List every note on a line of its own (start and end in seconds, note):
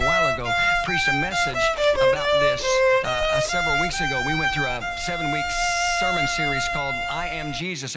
0.00 0.41 E5
0.44 0.87 F5
0.87 1.30 G5
1.30 1.52 F5
1.54 1.76 E5
1.77 1.95 D5
1.95 2.15 C5
2.15 2.59 D5
2.62 3.03 C5
3.03 3.47 D#5
3.48 3.91 F5
3.92 4.78 G5
4.80 7.61 F5